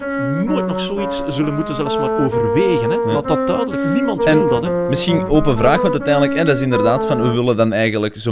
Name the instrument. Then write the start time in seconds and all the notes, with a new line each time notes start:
bassoon
0.00 C#4
0.46 F#3
0.95 C#3
1.40 G#3
1.83 A3
2.30 A#3
3.23 C4
3.68 C#4
4.17 A#3
4.62 F3
5.06 F#3
5.33 G#3
5.55 A3
5.73 B3
5.99 C#4
6.70 B3
6.93 A3